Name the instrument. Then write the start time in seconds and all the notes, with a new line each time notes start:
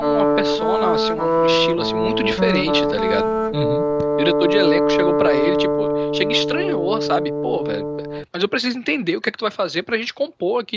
bassoon
0.00 D3
0.57 A3
1.16 E3
1.75 A2
2.36 F#3
2.65 D3
2.95 A3
3.51 D3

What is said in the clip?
uma persona, assim, um estilo assim muito diferente, tá ligado? Uhum. O diretor de elenco chegou pra ele, tipo, chega estranhou, sabe? Pô, velho, mas eu preciso entender o que é que tu vai fazer pra gente compor aqui